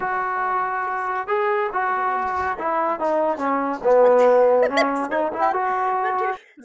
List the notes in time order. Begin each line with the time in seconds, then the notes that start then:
0.00 F#4
1.27 G#4
1.72 F#4
2.58 E4
2.99 D#4
3.37 C#4
3.83 B3
4.68 C#4
5.10 D#4
5.32 E4
5.53 F#4